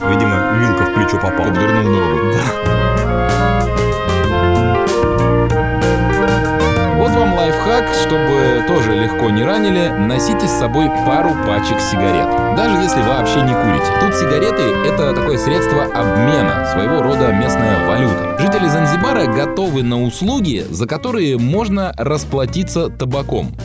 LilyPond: <<
  \new Staff \with { instrumentName = "flute" } { \time 4/4 \tempo 4 = 98 f''4 ais'4. c''8 cis''4 | dis''4 f''4 dis''4 f''4 | d''4 g''2 f''4 | g''1~ |
g''8 gis''4 g''4 gis''4 f''8~ | f''8 g''4 f''4 g''8 dis''4 | d''4 c''4 d''4 e''4~ | e''4 d''2 c''4 | }
  \new Staff \with { instrumentName = "oboe" } { \time 4/4 f'2~ f'8 a'8 ais'8 cis''8 | c''4 cis''4 c''2 | ais'1~ | ais'1~ |
ais'2~ ais'8 c''4. | ais'4 dis''8 c''8 d''4. c''8~ | c''8 b'8 a'4 g'2 | a'2 g'2 | }
  \new Staff \with { instrumentName = "clarinet" } { \time 4/4 cis'8 dis'8 f'4 dis'4 f'4 | gis'2. f'4~ | f'4 dis'2~ dis'8 d'8 | dis'1~ |
dis'8 f'4 dis'2 f'8~ | f'8 dis'4. d'8 g'4.~ | g'8 f'8 e'4 d'4 c'4~ | c'2 b4 e'4 | }
  \new Staff \with { instrumentName = "bassoon" } { \time 4/4 ais8 c'8 cis'8 dis'8 cis'8 c'8 ais4 | gis8 fis8 f8 g8 gis4 a4 | ais4 dis8 f8 g8 dis8 ais4 | dis2.~ dis8 dis'8~ |
dis'8 d'4 dis'8 d'8 c'4 d'8~ | d'8 dis'8 c'8 a8 b4 c'4 | g4 a4 b4 c'8 b8 | a8 g8 f4 g4 c4 | }
>>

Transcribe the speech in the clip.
Видимо, вилка в плечо попала. Подвернул ногу. Да. Вот вам лайфхак, чтобы тоже легко не ранили, носите с собой пару пачек сигарет. Даже если вообще не курите. Тут сигареты— это такое средство обмена, своего рода местная валюта. Жители Занзибара готовы на услуги, за которые можно расплатиться табаком.